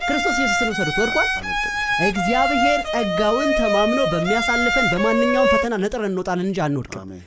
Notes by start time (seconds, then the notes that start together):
0.00 F5
0.70 F#5
1.43 G#5
2.14 F5
2.84 D#5
4.24 F5
4.97 C#5